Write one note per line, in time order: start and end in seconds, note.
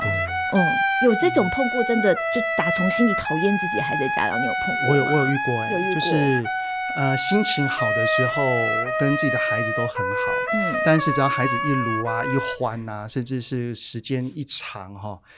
0.00 0.27 E5
0.27 0.54 F#5
0.55 1.08 G5
1.08 2.15 F#5
2.15 3.22 E5
3.24 4.31 G#5
4.31 5.33 F#5
5.33 6.40 G#5
6.44 7.78 F#5
7.78 8.31 D#5
8.31 8.84 E5
8.85 9.92 D#5
9.95 10.47 B4
10.47 10.73 E5
10.73 10.98 D#5
10.98 12.05 C#5
12.05 12.59 B4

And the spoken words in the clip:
对嗯，有这种碰过，真的就打从心里讨厌自己孩子的家长，你有碰过吗？我有，我有遇过、欸，有遇过就是。呃，心情好的时候，跟自己的孩子都很好。嗯，但是只要孩子一撸啊、一欢啊，甚至是时间一长哈，